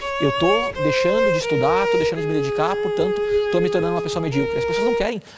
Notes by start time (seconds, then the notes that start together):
0.00 C#5
0.74 C5
1.41 A#4
2.14 G#4
4.31 A#4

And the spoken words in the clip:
eu tô deixando de estudar, tô deixando de me dedicar, portanto, tô me tornando uma pessoa medíocre. As pessoas não querem